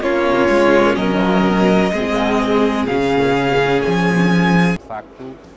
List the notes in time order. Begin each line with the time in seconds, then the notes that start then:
0.00 A#3 C#4 F4 C#5
0.49 G#3
0.95 F#3 A#4 D#5
1.92 G#3 C4 G#4
2.86 C#3 C#4 F5
3.81 F3 G#5